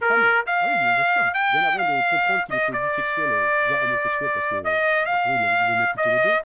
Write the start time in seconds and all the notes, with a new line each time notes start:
0.01 A#4
0.46 F5
1.33 G5
1.78 F5
2.50 D#5
2.73 D5
4.64 D#5
5.05 F5
5.96 D#5